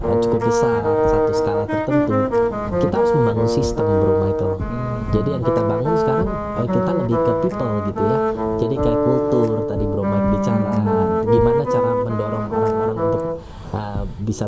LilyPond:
\new Staff \with { instrumentName = "bassoon" } { \time 4/4 \tempo 4 = 144 ais,4 ais4 dis2 | dis'8 d'8 c'8 ais8 gis8 f8 ais4 | ais,4 dis2 gis4~ | gis4 e4 a4 gis4 |
fis4 e4 gis4 a4 | a,4 d2. | g2 a4 ais4 | b4 gis4 a4 e4 | }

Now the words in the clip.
uh, cukup besar satu skala tertentu, kita harus membangun sistem, Bro Michael. Jadi yang kita bangun sekarang uh, kita lebih ke people gitu ya. Jadi kayak kultur tadi Bro Mike bicara, gimana cara mendorong orang-orang untuk uh, bisa